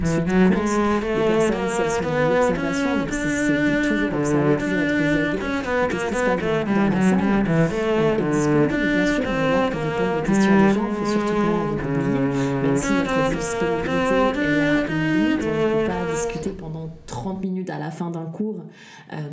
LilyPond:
\new Staff \with { instrumentName = "cello" } { \time 4/4 \tempo 4 = 117 e8 fis8 gis4 a4 ais4 | b4 cis'4 d'2 | d4 d'4. cis'8 b8 ais8 | b8 a8 g8 fis8 g8 e8 a4 |
d4 d'4 c'4 ais4 | g4 gis2 cis4~ | cis4 cis'8 c'8 ais4 c'4 | d'4 dis'4 a4 ais4 | }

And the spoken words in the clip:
de suite compte des personnes si elles sont dans l'observation. Donc c'est de toujours observer, toujours être aux aguets de qu'est-ce qui se passe dans, dans la salle. Euh, être disponible, bien sûr, on est là pour répondre aux questions des gens. Il faut surtout pas euh, l'oublier, même si notre disponibilité, elle a une limite. On ne peut pas discuter pendant 30 minutes à la fin d'un cours